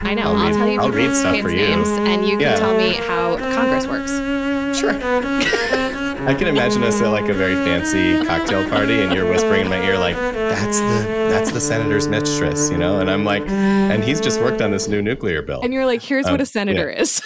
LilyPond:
\new Staff \with { instrumentName = "cello" } { \time 4/4 \tempo 4 = 129 gis2 cis'4 gis4~ | gis4~ gis16 a4 ais4 c'8.~ | c'16 cis'2~ cis'8 b8 cis'8 ais16~ | ais16 c'8 cis'8 cis8 gis2 cis'16~ |
cis'8. dis'4 e'8 dis'8 cis'4 a16~ | a8. ais4 b8 a8 gis4 a16~ | a8. d2.~ d16~ | d4 g4 a2 | }